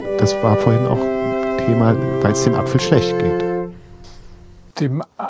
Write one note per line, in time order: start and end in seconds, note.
0.00 0.93 G3
0.00 1.85 G4
0.00 0.92 B4
0.00 0.94 D5
0.93 1.85 C4
0.93 1.84 C5
0.93 1.86 E5
1.84 2.78 C3
1.84 2.76 E4
1.84 2.77 G4
1.84 3.70 C5
2.76 3.70 F3
2.76 3.68 F4
2.76 3.70 A4